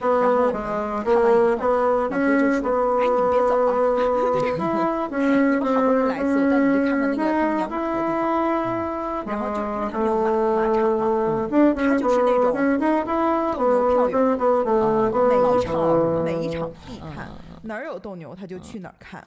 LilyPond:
\new Staff \with { instrumentName = "bassoon" } { \time 4/4 \tempo 4 = 115 b4 gis4 ais4 b4 | cis'4 b2.~ | b8. e'4 cis'4 c'4 cis'16~ | cis'4.~ cis'16 dis'4 e'4~ e'16~ |
e'4.~ e'16 gis4~ gis16 a4~ | a2 d'8 cis'8 b4 | cis'8 dis'8 e'4 b4 c'8 b8 | a4 b4 e2 | }